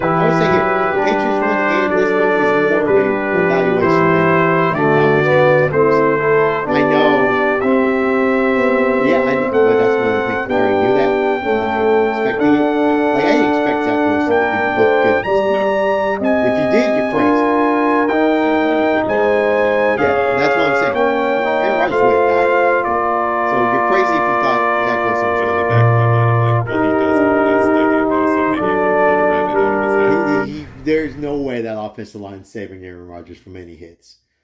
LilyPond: <<
  \new Staff \with { instrumentName = "trumpet" } { \time 4/4 \tempo 4 = 63 b'4. c''8 d''4 b'4 | c''4 d''4 c''4 d''4 | e''2 fis''4 g''4~ | g''4 fis''2 g''4 |
ais''4 gis''2 g''4 | gis''4 f''4 g''4 f''4 | d''1 | ais'4. c''8 d''4 ais'4 | }
  \new Staff \with { instrumentName = "horn" } { \time 4/4 g'2 a'4 g'4~ | g'4 fis'4 e'8 a'8 g'4~ | g'2 a'4 g'4 | a'2. ais'8 c''8 |
d''4 dis''4 ais'2 | c''4 cis''2 c''4 | ais'1 | g'2 a'4 g'4 | }
  \new Staff \with { instrumentName = "trombone" } { \time 4/4 e'4 d'2. | e'4 a8 b8 c'8 e'8 d'4 | c'2. d'4 | a4 d'2. |
g'2 f'4 dis'4~ | dis'4 gis'4 cis'8 dis'8 f'4~ | f'1 | dis'2 d'2 | }
  \new Staff \with { instrumentName = "tuba" } { \time 4/4 e8 fis8 g4 fis4 g8 f8 | e4 d4 a4 b4 | c'4 b4 a4 b4 | cis'4 d'2 ais8 a8 |
g4 c'4 d'4 dis'4 | gis4 cis'4 ais4 a4 | ais2. ais,4 | dis'8 d'8 dis'4 fis4 g4 | }
>>